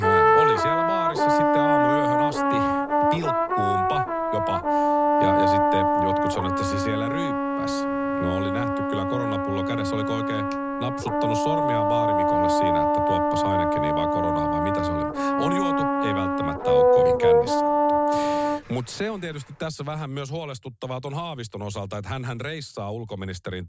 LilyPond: \new Staff \with { instrumentName = "trombone" } { \time 4/4 \tempo 4 = 103 a'4 e'4 d'2 | cis'4 d'8 e'8 fis'4 e'4 | d'2. cis'4~ | cis'1~ |
cis'2. d'4~ | d'1~ | d'2 cis'2~ | cis'8 b4 ais8 d'2 | }